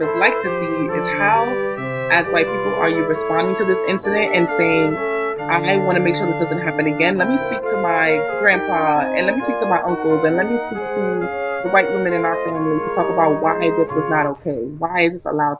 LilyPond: <<
  \new Staff \with { instrumentName = "trumpet" } { \time 4/4 \tempo 4 = 134 c''2 d''2 | e''4 d''2 cis''4~ | cis''4 d''8 e''8 f''4 e''4 | f''1 |
g''4 f''2 g''4 | gis''2 fis''2~ | fis''4 f''4 fis''4 f''8 dis''8 | cis''2 c''4 cis''4 | }
  \new Staff \with { instrumentName = "horn" } { \time 4/4 a'8 b'8 c''2 b'4 | c''4 b'2 a'4~ | a'4 g'4 a'2~ | a'1 |
c''2 cis''8 c''8 ais'4 | c''4 d''4 ais'4 gis'8 ais'8 | c''4 cis''2 c''4 | ais'2 gis'2 | }
  \new Staff \with { instrumentName = "trombone" } { \time 4/4 e'4 g'4 a'4 g'4~ | g'4. f'4 e'4.~ | e'4 d'2 cis'4 | d'1 |
e'4 f'4 ais'8 gis'8 g'8 f'8 | dis'4 f'4 fis'8 f'8 dis'4 | gis'2 ais'4 f'4~ | f'4 dis'2 f'4 | }
  \new Staff \with { instrumentName = "tuba" } { \time 4/4 a4 f8 e8 f8 d8 g4 | c4 g4 gis4 a4~ | a4 ais4 a8 g8 a4 | d2. d'4 |
c'8 ais8 a4 ais4 dis'8 d'8 | c'4 ais4 dis'8 cis'8 c'8 ais8 | gis4 cis'4 ais4 a4 | ais8 gis8 g4 gis4 cis4 | }
>>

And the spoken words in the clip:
have liked to see is how as white people are you responding to this incident and saying I want to make sure this doesn't happen again. Let me speak to my grandpa and let me speak to my uncles and let me speak to the white women in our family to talk about why this was not okay. Why is this allowed